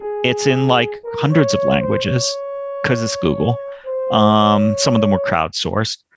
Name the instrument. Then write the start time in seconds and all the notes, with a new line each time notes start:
horn
0.00 G#4
1.03 A#4
1.29 C#5
1.79 C5
2.02 C#5
3.84 C5
4.37 C#5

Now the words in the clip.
It's in like hundreds of languages because it's google. Um, some of them were crowdsourced.